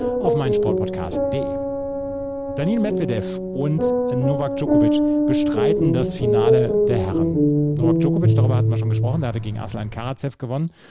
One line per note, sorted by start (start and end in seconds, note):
0.00 0.22 B3
0.23 0.43 A#3
0.43 0.65 G#3
0.66 1.11 F#3
1.12 2.88 C#4
2.88 3.77 F#3
3.78 4.21 B3
4.21 4.65 C#4
4.67 5.54 D4
5.54 5.76 G#3
5.79 5.97 E3
5.97 6.19 F#3
6.20 6.42 G#3
6.42 6.64 A3
6.67 6.88 G#3
6.88 7.10 F#3
7.11 7.33 E3
7.33 7.77 D3
7.79 8.22 E3
8.22 9.11 A2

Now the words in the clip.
auf meinsportpodcast.de. Daniel Medvedev und Novak Djokovic bestreiten das Finale der Herren. Novak Djokovic, darüber hatten wir schon gesprochen, der hatte gegen Aslan Karatsev gewonnen.